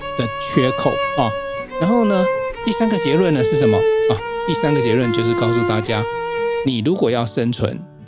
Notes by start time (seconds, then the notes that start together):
0.00 C#5
1.70 C5
2.55 A#4
3.36 A4
4.18 A#4
5.00 F4
5.87 A#4